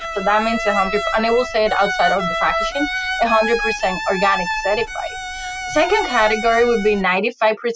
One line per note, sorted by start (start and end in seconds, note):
0.00 1.62 E5
1.65 2.18 F#5
2.18 2.71 E5
2.71 3.25 F#5
3.26 3.79 G#5
3.79 4.86 A5
4.86 7.03 F#5